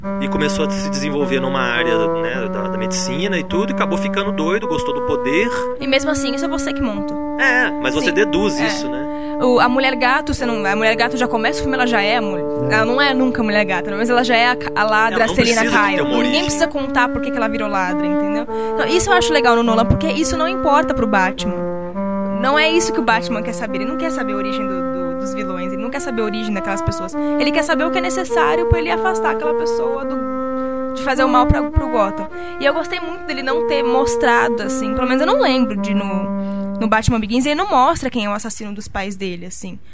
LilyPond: \new Staff \with { instrumentName = "bassoon" } { \time 4/4 \tempo 4 = 52 g4 fis8 e8 fis4 g4 | b4 cis'4 d'2~ | d'4 d2.~ | d4. d'4 cis'4 d'8 |
a8 ais8 g8 c'4 f8 g8 a8 | f8 c'2 f'8 e'8 d'8 | c'8 ais8 a8 ais8 c'4 d'8 dis'8 | f'4 ais4 c'4 g4 | }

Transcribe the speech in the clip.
e começou a se desenvolver numa área né, da, da medicina e tudo, e acabou ficando doido, gostou do poder. E mesmo assim, isso é você que monta. É, mas você Sim. deduz É. isso, né? O- a mulher gato, você não, a mulher gato já começa o filme, ela já é a mulher. É. Ela não é nunca mulher gata, mas ela já é a, a ladra não Celina uma Ninguém precisa contar por que que ela virou ladra, entendeu? Então, isso eu acho legal no Nolan, porque isso não importa pro Batman. Não é isso que o Batman quer saber. Ele não quer saber a origem do- do- dos vilões, ele não quer saber a origem daquelas pessoas. Ele quer saber o que é necessário pra ele afastar aquela pessoa do. de fazer o mal pra, pro Gotham. E eu gostei muito dele não ter mostrado, assim, pelo menos eu não lembro de no, no Batman Begins, ele não mostra quem é o assassino dos pais dele, assim.